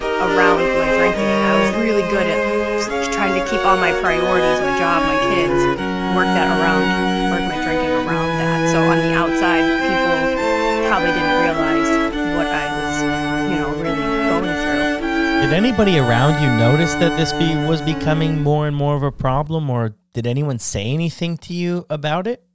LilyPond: <<
  \new Staff \with { instrumentName = "violin" } { \time 4/4 \tempo 4 = 104 dis''1~ | dis''4 f''4 fis''4 gis''4~ | gis''2 fis''2~ | fis''2 gis''2 |
g''2 a''8. g''4~ g''16 | e''4 fis''2. | e''4 fis''4 g''4 fis''4~ | fis''1 | }
  \new Staff \with { instrumentName = "violin" } { \time 4/4 ais'4 c''4 cis''4 c''4~ | c''4 cis''2 dis''4 | cis''4. b'8 ais'2~ | ais'4 b'2.~ |
b'4 c''2 b'4 | a'1~ | a'1~ | a'1 | }
  \new Staff \with { instrumentName = "viola" } { \time 4/4 g'4. gis'8 ais'4 gis'4~ | gis'2 fis'2~ | fis'8 dis'8 f'4 cis'2~ | cis'4 dis'4 e'2~ |
e'2. d'4 | e'4 d'2. | cis'4 d'4 e'4 d'4~ | d'2. cis'4 | }
  \new Staff \with { instrumentName = "cello" } { \time 4/4 dis'8 d'8 c'4 g4 gis4~ | gis4 cis'4 ais4 b4 | cis'4 cis4 fis2~ | fis4 b4 e2 |
e'4 c'4 a4 b4 | cis'4 d'4 d2 | a4 d'4 cis'4 d'4~ | d'4 d2. | }
>>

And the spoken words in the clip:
around my drinking. I was really good at trying to keep all my priorities, my job, my kids, work that around, work my drinking around that. So on the outside, people probably didn't realize what I was, you know, really going through. Did anybody around you notice that this be was becoming more and more of a problem or did anyone say anything to you about it?